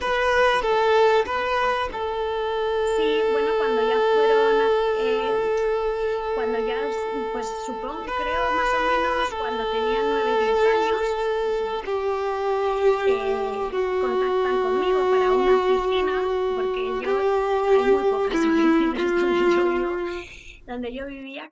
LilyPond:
\new Staff \with { instrumentName = "violin" } { \time 4/4 \tempo 4 = 95 b'4 a'4 b'4 a'4~ | a'1~ | a'1~ | a'8. b'2 a'4~ a'16~ |
a'2~ a'8. g'4~ g'16~ | g'4.~ g'16 fis'2~ fis'16~ | fis'2. g'4~ | g'4 e'4 f'2 | }